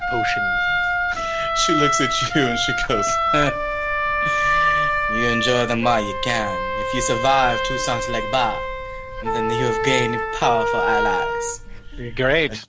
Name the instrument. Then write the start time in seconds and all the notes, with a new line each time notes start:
oboe
0.00 F5
1.15 E5
2.28 F5
2.89 E5
3.46 D5
5.81 C5
9.25 A4
10.41 A#4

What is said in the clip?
potions. She looks at you and she goes, You enjoy them while you can. If you survive Toussaint Legba, then you have gained powerful allies. Great.